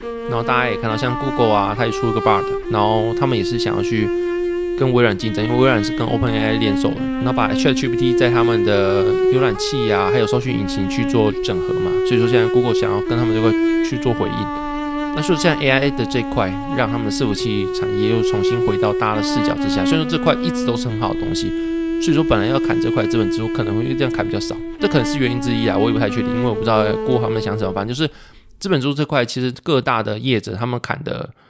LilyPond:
\new Staff \with { instrumentName = "viola" } { \time 4/4 \tempo 4 = 69 ais4 d'4 g'4 f'4~ | f'2 dis'4 cis'4 | c'4 f'4 fis'4 gis'4 | cis'4 fis'2 e'4 |
d'2 cis'2 | fis'2 d'8 cis'8 b4 | e'1~ | e'8 d'8 cis'4 b8 a4. | }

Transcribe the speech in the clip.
然后大家也看到，像 Google 啊，它也出了个 Bard，然后他们也是想要去 跟微软竞争，因为微软是跟 OpenAI 联手的，然后把 ChatGPT 在他们的浏览器啊，还有搜寻引擎去做整合嘛。所以说现在 Google 想要跟他们这块去做回应。那所以现在 AI 的这块，让他们的伺服器产业又重新回到大家的视角之下。所以说这块一直都是很好的东西。所以说本来要砍这块资本支出，可能会因为这样砍比较少，这可能是原因之一啊，我也不太确定，因为我不知道 Google 他们想什么，反正就是。资本支出这块，其实各大的业者他们砍的